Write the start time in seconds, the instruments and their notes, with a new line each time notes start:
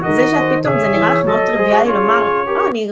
0.00 tuba D#3, trombone F#4, horn A#4, trumpet D#5
0.35 horn C5
0.64 tuba C#3, trombone G#4, horn C#5, trumpet E5
0.93 tuba E3
1.23 tuba F#3, trombone A4, trumpet D#5
1.53 tuba G#3, trombone G#4, horn C5
1.71 trombone F#4
1.83 tuba C#4, trombone F4, horn G#4, trumpet C#5
2.46 trombone G4, horn A#4